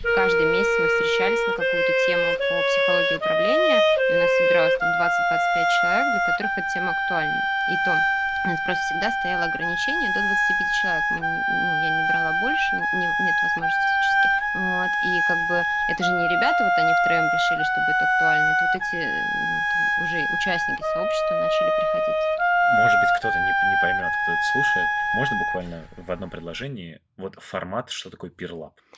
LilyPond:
\new Staff \with { instrumentName = "clarinet" } { \time 4/4 \tempo 4 = 75 ais'2 c''4 cis''4 | dis''4 c''4 f''2 | g''1 | gis''2 g''2 |
gis''4 g''4 gis''2 | f''2 fis''4. gis''8~ | gis''2 dis''2 | f''4 g''4 gis''2 | }